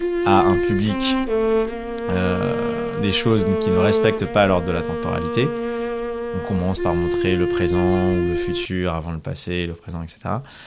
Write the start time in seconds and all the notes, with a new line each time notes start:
0.00 F4
0.87 C4
1.27 A3
1.68 A#3
3.36 A3
4.23 A#3
6.77 F4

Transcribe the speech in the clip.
à un public des choses qui ne respectent pas l'ordre de la temporalité, on commence par montrer le présent ou le futur avant le passé, le présent, etc.